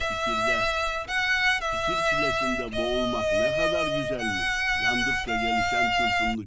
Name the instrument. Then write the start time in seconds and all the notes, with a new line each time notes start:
violin
0.00 E5
1.07 F#5
1.60 E5
2.72 D#5
4.18 F#5
5.27 F5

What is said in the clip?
fikirde, fikir çilesinde boğulmak ne kadar güzelmiş. Yandıkça gelişen tılsımlı